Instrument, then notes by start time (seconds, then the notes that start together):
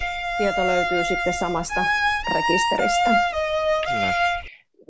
violin
0.00 F5
1.69 G#5
2.24 A#5
2.78 F5
3.32 D#5
3.85 F5